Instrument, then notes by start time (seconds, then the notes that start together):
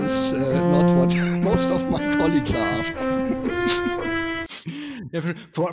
double bass
0.00 C4
0.51 F3
1.48 C4
1.97 D4
2.51 E4
2.95 C4
3.49 F4
4.00 E4